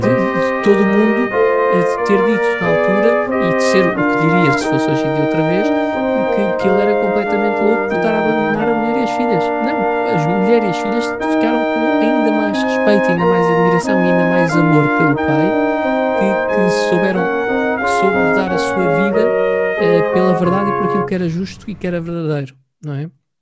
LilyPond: <<
  \new Staff \with { instrumentName = "trumpet" } { \time 4/4 \tempo 4 = 91 dis''2. d''4~ | d''4 dis''4 f''4 g''4~ | g''2 f''2 | g''4 f''2.~ |
f''4 g''2 gis''4 | ais''4 gis''4 f''4 g''4~ | g''4 gis''4 fis''4 f''4 | fis''8 f''8 dis''2 cis''4 | }
  \new Staff \with { instrumentName = "horn" } { \time 4/4 c''4 ais'4 c''4 ais'4 | d''4 c''4 ais'2~ | ais'4 c''2 ais'4~ | ais'1~ |
ais'2. c''4 | ais'4 c''4 ais'2 | c''2 ais'4 gis'4 | cis''2 c''4 gis'4 | }
  \new Staff \with { instrumentName = "trombone" } { \time 4/4 g'2 f'4. ais'8 | gis'4 g'4 f'4 dis'4~ | dis'2. d'4 | dis'4 d'2.~ |
d'4 dis'2. | f'4 dis'4 f'4 dis'4~ | dis'2 cis'8 dis'8 f'8 dis'8 | cis'4 ais'4 gis'8 fis'8 f'4 | }
  \new Staff \with { instrumentName = "tuba" } { \time 4/4 c'4 g4 a4 ais4 | b4 c'4 d'4 dis'4~ | dis'8 d'8 c'8 ais8 gis4. g8 | f8 dis8 ais2.~ |
ais4 dis'4 d'4 c'4 | ais4 c'4 d'4 dis'8 d'8 | c'8 ais8 gis4 ais8 c'8 cis'8 c'8 | ais8 gis8 fis4 gis4 cis4 | }
>>